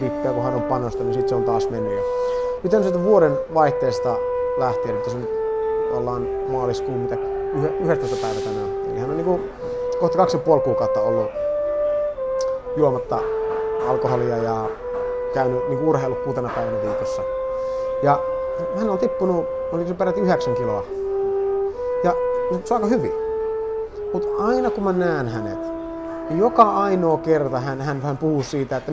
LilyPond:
\new Staff \with { instrumentName = "horn" } { \time 4/4 \tempo 4 = 69 d'4 g'4 b'4 c''4 | b'2 a'4 g'4~ | g'2. b'4 | c''4 d''4 c''8 b'8 a'4~ |
a'4 b'2 c''4~ | c''2. b'4 | g'4 b'4 a'4. gis'8~ | gis'8 fis'8 e'2. | }